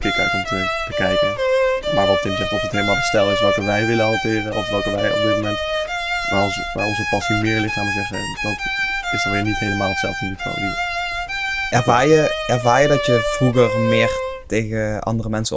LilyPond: \new Staff \with { instrumentName = "violin" } { \time 4/4 \tempo 4 = 133 f''4 e''4 d''4 c''4 | d''4 dis''4 f''4 d''4 | g''2 dis''4 d''4 | dis''4 f''2 gis''4 |
f''8 g''8 gis''4 ais''8 gis''8 g''4 | f''4 g''2 f''4~ | f''4 g''4 dis''2 | d''2 c''2 | }